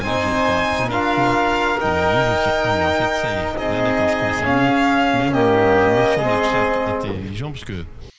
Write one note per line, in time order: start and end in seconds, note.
0.00 0.88 C4
0.00 0.91 D#4
0.00 0.88 C5
0.00 0.88 G#5
0.88 1.76 D4
0.88 1.79 F4
0.88 3.52 A#4
0.88 1.79 F5
1.78 3.55 D#4
1.78 4.43 D#4
1.78 3.56 G5
3.56 4.42 C4
3.56 5.32 G#4
3.56 4.45 D#5
4.42 6.19 C#4
4.42 5.31 C#4
4.42 5.33 F5
5.32 6.22 A#3
5.32 6.17 G4
5.32 7.09 D#5
6.17 7.07 G#3
6.17 7.10 C4
6.17 7.06 G#4